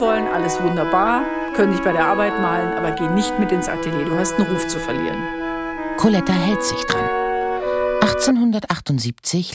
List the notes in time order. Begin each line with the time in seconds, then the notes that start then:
0.00 D#4 F#4 B4 F#5
0.75 E4 G#5
1.13 D#4
1.50 C#4 C#5
1.87 B3
2.21 A3 F#5
2.96 B3 D#4 B4
3.70 E3 E4 G#5
5.38 E4
5.75 D#4
6.11 C#4 C#5
6.48 B3
6.86 A#3 F#4 F#5
7.60 B3 B4 D5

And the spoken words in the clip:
wollen, alles wunderbar, können dich bei der Arbeit malen, aber geh nicht mit ins Atelier, du hast einen Ruf zu verlieren. Coletta hält sich dran. 1878